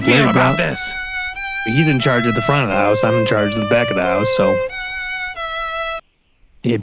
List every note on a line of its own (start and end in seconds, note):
0.00 0.67 E5
0.71 1.35 F#5
1.35 1.99 G5
1.99 2.65 E5
2.69 3.36 C5
3.37 4.02 D5
4.02 4.68 C5
4.68 5.35 F#5
5.35 6.00 E5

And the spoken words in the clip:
feel Larry about Brown- this? He's in charge of the front of the house. I'm in charge of the back of the house, so he'd